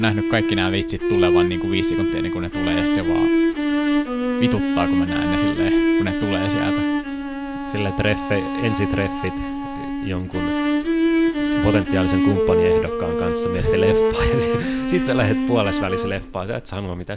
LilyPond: \new Staff \with { instrumentName = "viola" } { \time 4/4 \tempo 4 = 119 e'2 f'4 e'4~ | e'4 d'4 e'4 d'4 | b4 cis'4 d'4 e'4 | d'2 cis'2~ |
cis'1~ | cis'8 d'4 e'4 d'4 cis'8~ | cis'8 a4 ais4. a4 | ais4 c'2 d'8 ais8 | }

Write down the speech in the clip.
nähnyt kaikki nämä vitsit tulevan niin kuin viisi sekuntia ennen kuin ne tulee, ja sitten se vaan vituttaa, kun mä näen ne silleen, kun ne tulee sieltä. Silleen treffe, ensitreffit jonkun potentiaalisen kumppaniehdokkaan kanssa miette leffaa ja sit sä lähdet puolessa välissä leffaan, sä et sano mitä,